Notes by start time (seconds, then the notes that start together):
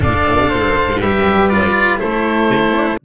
0.00 D4 A4 D5 F5
0.49 C5
1.00 G3 G4 B4 E5
1.49 F4 D5
1.97 A3 E4 A4 C5